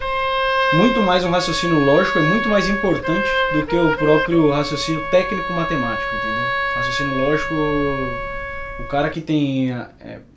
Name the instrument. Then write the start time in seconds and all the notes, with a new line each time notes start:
oboe
0.00 C5
1.24 C#5
3.03 C5
3.67 A#4
3.97 C5
4.30 C#5